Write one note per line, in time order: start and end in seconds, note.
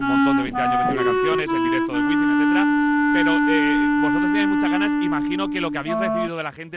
0.00 0.44 C#4
0.52 0.94 B3
0.94 1.42 F#4
1.45 1.89 E4
1.89 5.82 D4
5.84 6.28 A3